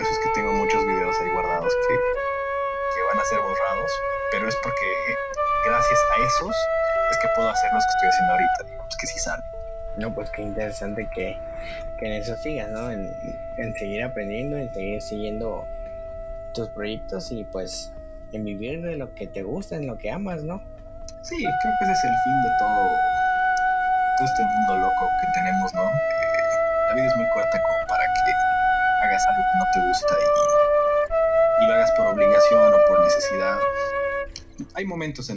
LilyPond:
\new Staff \with { instrumentName = "flute" } { \time 4/4 \tempo 4 = 56 a'4. b'8 cis''2~ | cis''4 d''4 e''4 fis''4 | e''1~ | e''1~ |
e''1 | fis''1 | e''2 fis''2 | d''4 e''4 d''4 cis''4 | }